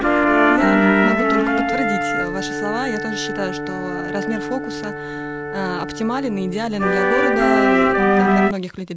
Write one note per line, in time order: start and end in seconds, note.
0.00 0.27 A#3
0.00 1.13 D4
0.00 0.59 F4
0.00 0.57 D5
0.27 0.55 A3
0.57 1.17 G3
0.57 1.14 A#4
0.57 1.42 E5
1.14 1.72 A3
1.14 1.71 C#4
1.14 6.80 A4
1.45 2.29 F5
1.71 6.81 D3
1.71 7.36 D4
2.29 6.78 F#5
6.78 7.37 B3
6.78 8.51 G4
6.78 7.35 D5
7.36 7.92 C4
7.36 7.96 C4
7.36 7.93 E5
7.93 8.51 G3
7.93 8.51 B3
7.93 8.21 D5
8.27 8.51 E5